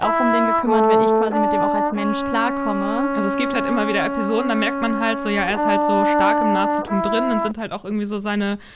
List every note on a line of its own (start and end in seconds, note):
0.02 0.65 E4
0.65 1.30 A3
1.30 1.94 D4
1.94 5.53 C#4
5.55 6.86 D4
6.86 7.51 E4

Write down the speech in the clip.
auch um den gekümmert, wenn ich quasi mit dem auch als Mensch klarkomme. Also es gibt halt immer wieder Episoden, da merkt man halt so, ja, er ist halt so stark im Nazitum drin, dann sind halt auch irgendwie so seine